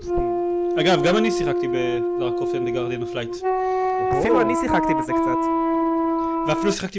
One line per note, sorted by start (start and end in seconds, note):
0.00 3.37 F4
3.37 4.22 F#4
4.23 4.64 E4
4.64 5.05 D#4
5.05 6.74 E4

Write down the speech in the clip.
סטים. אגב, גם אני שיחקתי בלארה קרופט and the Guardian of Light. אפילו אני שיחקתי בזה קצת. ואפילו שיחקתי